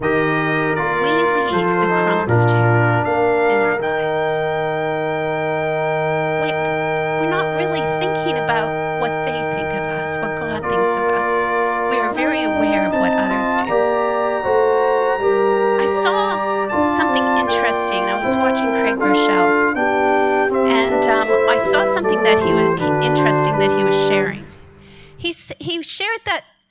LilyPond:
<<
  \new Staff \with { instrumentName = "trumpet" } { \time 4/4 \tempo 4 = 79 dis''4 d''4 c''4 ais'4 | f''4 g''2.~ | g''1~ | g''2 d''2 |
g''4 a''4 ais''2~ | ais''2 a''4 g''4~ | g''4 f''4 g''4 e''4~ | e''4 d''8 c''8 b'8 c''8 b'4 | }
  \new Staff \with { instrumentName = "horn" } { \time 4/4 ais'2 a'4 f'4 | ais'1~ | ais'1~ | ais'1~ |
ais'4 dis''4 d''4 c''4 | ais'4 d''2. | c''8 ais'8 a'4 g'2 | c''8 b'8 a'8 g'8 fis'4 g'4 | }
  \new Staff \with { instrumentName = "trombone" } { \time 4/4 g'4 f'4. dis'8 d'4~ | d'4 dis'2.~ | dis'1~ | dis'2 f'2 |
dis'4. f'8 g'4 fis'4 | g'2 f'2 | e'4 f'4 d'4 c'8 d'8 | e'4 a4 d'2 | }
  \new Staff \with { instrumentName = "tuba" } { \time 4/4 dis4 ais4 f4 ais,4 | ais4 dis2.~ | dis1~ | dis2 ais2 |
dis'8 d'8 c'4 ais4 a4 | g2 d'8 c'8 ais4 | c'4 d'4 b4 c'8 b8 | a8 g8 fis8 e8 d4 g4 | }
>>